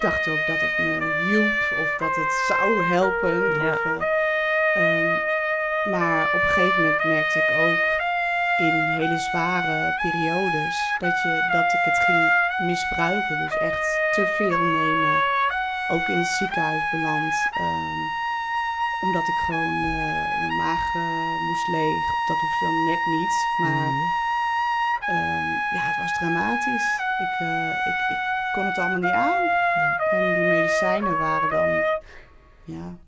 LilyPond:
\new Staff \with { instrumentName = "trumpet" } { \time 4/4 \tempo 4 = 60 dis''4 d''4 c''4 ais'4 | dis''2 d''4 dis''4 | f''4 fis''4 gis''4 fis''8 f''8~ | f''8 fis''4 dis''4 cis''4 fis''8~ |
fis''8 gis''4 ais''2 gis''8~ | gis''8 ais''2.~ ais''8~ | ais''4 gis''2 fis''4~ | fis''4 f''4 dis''4 cis''8 dis''8 | }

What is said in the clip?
dacht ook dat het me hielp of dat het zou helpen. Ja. Of, eh, ehm, maar op een gegeven moment merkte ik ook in hele zware periodes dat, je, dat ik het ging misbruiken. Dus echt te veel nemen. Ook in het ziekenhuis beland. ehm, omdat ik gewoon eh, mijn maag eh, moest leeg. Of dat hoefde dan net niet. Maar Mhm. ehm, ja, het was dramatisch. Ik, ik, ik kon het allemaal niet aan. Nee. En die medicijnen waren dan, ja,